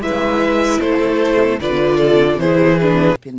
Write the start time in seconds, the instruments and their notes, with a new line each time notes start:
0.00 cello G#3, viola E4, violin B4 E5
0.80 cello A3, violin A4 C5
1.60 cello D3, viola F4, violin B4 D5
1.97 violin A4
2.37 cello E3, viola E4, violin G#4 C5
2.78 viola D4, violin B4